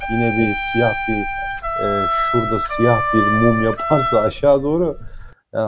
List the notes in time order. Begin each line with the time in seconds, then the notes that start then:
0.00 G5
1.62 E5
2.69 D5
3.76 E5